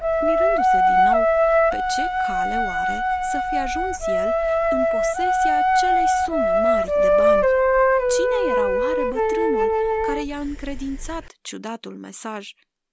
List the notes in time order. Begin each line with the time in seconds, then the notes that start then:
0.00 E5
0.57 F#5
1.13 E5
1.70 F#5
3.99 E5
5.13 F#5
6.29 E5
6.86 D5
7.42 C5
7.99 B4
9.14 A4